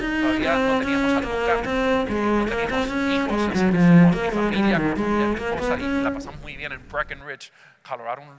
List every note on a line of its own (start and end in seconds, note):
0.00 0.41 D#4
0.43 0.83 C4
0.83 1.22 C#4
1.22 1.64 A#3
1.65 2.06 C4
2.08 2.48 G#3
2.48 2.68 A#3
2.70 2.88 C4
2.88 3.29 C#4
3.29 3.50 G#3
3.54 3.72 F#3
3.72 4.13 F3
4.13 4.32 A#3
4.32 4.53 G#3
4.55 4.75 G3
4.75 4.95 D#3
4.95 5.37 G#3
5.37 5.58 A#3
5.58 5.79 B3
5.79 6.21 C#4